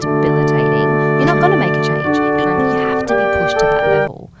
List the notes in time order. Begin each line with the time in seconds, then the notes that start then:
0.00 D3 A3 F#4 D5
2.03 D4 F#4 A4
2.56 C4
3.06 A#3 G4 D5 G5
3.54 A3 A4
3.81 G3 A#4